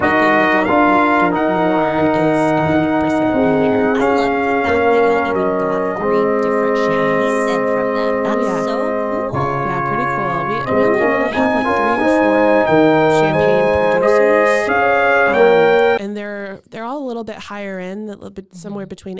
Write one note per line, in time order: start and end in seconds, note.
0.00 0.67 D#4
0.00 0.64 F#4
0.00 3.31 A#4
0.00 0.64 D#5
0.64 1.32 D4
0.64 1.31 F4
0.64 1.31 F5
1.31 3.97 D#4
1.31 1.98 D#4
1.31 4.00 F#5
1.98 2.64 D#3
2.65 3.32 D#4
3.32 3.99 C4
3.32 4.68 G#4
3.99 4.66 C#4
3.99 5.99 C#4
3.99 5.33 F5
4.66 5.33 A#3
4.66 5.99 A#4
5.33 5.98 F#3
5.33 9.33 D#5
5.98 9.31 G#3
5.98 9.33 C4
5.98 11.64 G#4
9.32 10.65 C#3
9.32 10.64 F4
9.32 10.65 C#5
10.64 10.97 C4
10.64 11.32 D#5
10.70 10.99 G#3
10.97 11.32 A#3
10.97 11.30 C#4
11.32 11.67 C4
11.32 11.64 D#4
11.32 12.65 G#5
11.64 11.96 C#4
11.64 11.97 F4
11.64 11.97 A#4
11.96 12.63 D#4
11.96 13.99 D#4
11.96 12.68 C5
12.66 13.32 D#3
12.66 13.32 A#4
12.66 13.32 G5
13.32 14.66 G#3
13.32 14.65 C5
13.32 13.99 G#5
14.01 15.35 G#4
14.01 14.68 D#5
14.65 15.33 C#4
14.65 15.97 C#5
14.65 15.33 F5
15.33 15.97 A#3
15.33 15.97 A#4
15.33 15.97 G5